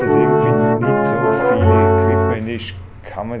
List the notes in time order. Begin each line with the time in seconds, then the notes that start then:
0.00 D3 A3 F#4
0.41 B2 D4
0.80 C#3 G#3 C#4 F4
1.19 A3
1.41 B3
1.56 F#2 A3 F#4